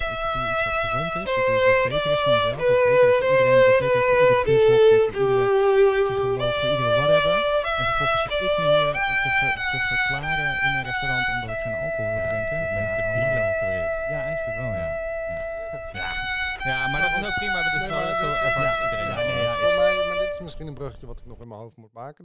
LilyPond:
\new Staff \with { instrumentName = "violin" } { \time 4/4 \tempo 4 = 94 e''2 c''4 d''4 | b'4 c''4 b'4 a'4 | g'2 d''2 | e''4 d''4 g''4 fis''4 |
g''4 fis''4 e''2~ | e''1~ | e''4 fis''4 g''4 fis''4 | e''2 d''2 | }